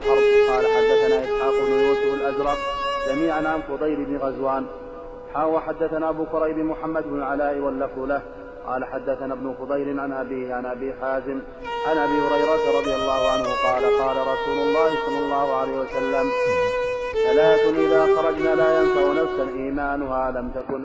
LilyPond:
\new Staff \with { instrumentName = "violin" } { \time 4/4 \tempo 4 = 98 gis'4 a'4 gis'2 | cis''2 b'2~ | b'1~ | b'1~ |
b'2. ais'4~ | ais'4 dis''4 cis''8 gis'8 ais'4~ | ais'2 b'2 | a'4 g'4 fis'2 | }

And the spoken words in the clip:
حرب. قال حدثنا إسحاق بن يوسف الأزرق جميعا عن فضيل بن غزوان. حاء وحدثنا أبو كريب محمد بن العلاء واللفظ له. قال حدثنا ابن فضيل عن ابيه عن أبي حازم. عن أبي هريرة رضي الله عنه قال قال رسول الله صلى الله عليه وسلم ثلاث إذا خرجنا لا ينفع نفسا إيمانها لم تكن